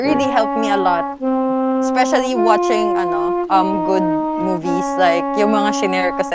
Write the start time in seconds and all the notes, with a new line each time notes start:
0.00 C#4
1.17 C4
2.30 F4
3.46 D#4
4.58 C#4